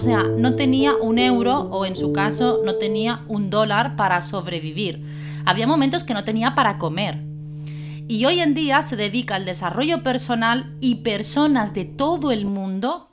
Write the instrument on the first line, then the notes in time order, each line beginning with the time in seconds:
tuba
0.00 A2
0.78 A3
1.17 G3
1.56 F#3
1.97 D3
2.36 A3
3.12 D3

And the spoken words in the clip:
sea, no tenía un euro o en su caso no tenía un dólar para sobrevivir. Había momentos que no tenía para comer y hoy en día se dedica al desarrollo personal y personas de todo el mundo